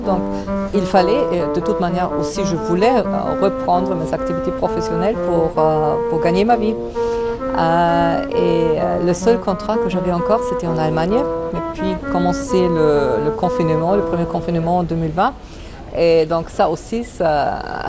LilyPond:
\new Staff \with { instrumentName = "bassoon" } { \time 4/4 \tempo 4 = 130 g,4 g8 fis8 e4 d8 e8 | fis8 d8 g8 a8 b8 g8 c'4 | c4 c'4 a4 f4 | ais2 ais,4 ais4 |
c'4 cis'4 ais4 f4 | fis8 gis8 ais8 fis8 b4 b,4 | e4 e'8 dis'8 cis'4 b4 | a4 b4 e2 | }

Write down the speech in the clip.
Donc il fallait, et de toute manière aussi je voulais euh, reprendre mes activités professionnelles pour, euh, pour gagner ma vie. Euh, et le seul contrat que j'avais encore, c'était en Allemagne. Et puis commençait le, le confinement, le premier confinement en 2020. Et donc ça aussi, ça,